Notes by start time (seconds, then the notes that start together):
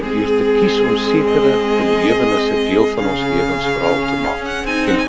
0.00 G#3 C4 G#4
1.27 D#5
2.96 C#3 C#4 F5
4.25 C#4
4.45 F#5
4.64 C4 D#4 G#5
4.86 F#5
4.98 G#5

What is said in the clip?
deur te kies om sekere belewennisse deel van ons lewensverhaal te maak en